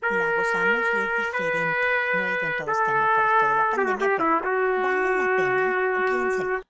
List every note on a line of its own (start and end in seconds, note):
0.02 1.33 A#4
1.33 2.65 B4
2.66 3.77 A4
3.77 3.84 G4
3.84 3.95 F#4
4.00 4.19 G4
4.19 4.41 E4
4.44 6.63 F#4